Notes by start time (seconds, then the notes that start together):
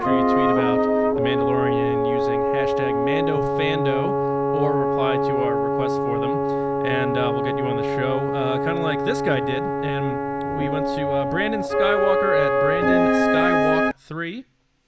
0.00 C4 F4 G#4 D#5
0.59 D#4
1.13 C#4 F5
3.34 C#3
10.59 C#4
11.69 G#4 C#5
12.81 C4 D#5 G#5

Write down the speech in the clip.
sure you tweet about the Mandalorian using hashtag MandoFando or reply to our request for them, and uh, we'll get you on the show. Uh, kind of like this guy did, and we went to uh, Brandon Skywalker at Brandon Skywalk three,